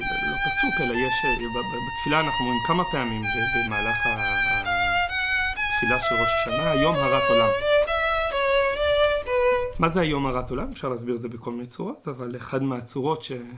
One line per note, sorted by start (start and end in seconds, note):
0.00 0.92 G5
0.93 1.39 A5
1.40 3.22 A#5
3.22 3.68 G5
3.71 4.17 G#5
4.17 4.63 G5
4.65 5.09 F5
5.09 5.55 F#5
5.56 6.01 G#5
6.01 6.48 E5
6.48 6.94 D#5
6.94 7.61 C#5
7.61 7.84 D5
7.87 8.31 E5
8.31 8.76 C#5
8.76 9.22 D5
9.26 9.72 B4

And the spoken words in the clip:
לא פסוק, אלא יש, בתפילה אנחנו אומרים כמה פעמים במהלך התפילה של ראש השנה, היום הרת עולם. מה זה היום הרת עולם? אפשר להסביר את זה בכל מיני צורות, אבל אחד מהצורות ש,